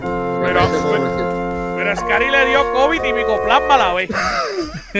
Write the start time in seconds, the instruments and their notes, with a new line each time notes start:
0.00 tuba F3, trombone C4, horn A4, trumpet F5
1.96 tuba A#3, trombone F4, horn A#4, trumpet C#5
2.95 tuba A3, trombone F#4, horn C5, trumpet D#5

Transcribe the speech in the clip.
Pero- Pero a Scary le dio COVID y micoplasma a la vez.